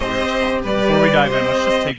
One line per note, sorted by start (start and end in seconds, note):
0.00 0.63 C4
0.00 1.91 G4
0.00 0.61 C5
0.00 0.61 D#5
0.62 1.28 G3
0.62 1.24 B4
0.62 1.29 D5
1.24 1.88 C5
1.24 1.91 D#5
1.31 1.91 C4